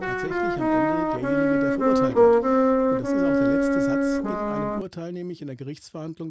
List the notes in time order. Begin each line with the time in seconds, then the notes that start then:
0.00 F#4
0.29 F4
0.58 D#4
1.21 C#4
1.79 C4
2.14 A#3
2.41 C4
3.01 C#4
4.23 G#3